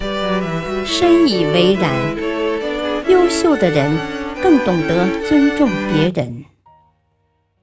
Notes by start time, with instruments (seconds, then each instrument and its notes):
0.00 cello G3, viola G4, violin B4 D5
0.22 cello F#3
0.41 cello E3, violin E5
0.63 cello G3, viola F#4
0.87 cello A3, viola E4, violin C#5
1.29 cello D3, viola F#4, violin A4 D5
1.73 cello G#3, viola E4, violin B4 E5
2.14 cello A3, violin A4
2.20 violin C#5
2.60 cello B3, viola D4, violin D5
2.82 violin G#4
3.02 cello C#4, viola E4, violin A4 E5
3.48 cello D4, viola D4, violin F#5
3.93 cello C#4
4.34 cello B3, violin B4 G5
4.78 cello C#4, viola E4, violin A4
5.20 cello D4, viola D4, violin F#5
5.65 cello G3, violin B4 G5
5.89 violin F#5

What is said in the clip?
深以为然，优秀的人更懂得尊重别人。